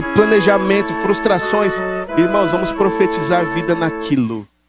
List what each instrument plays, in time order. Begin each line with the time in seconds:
0.00 bassoon C#4, clarinet E4, oboe G#4, flute C#5
0.36 bassoon B3
0.69 bassoon A3, oboe A4
1.37 bassoon G#3, clarinet F#4, flute D#5
1.75 bassoon F#3
2.07 bassoon G#3, clarinet E4, oboe B4, flute E5
2.73 bassoon A3, oboe A4, flute C#5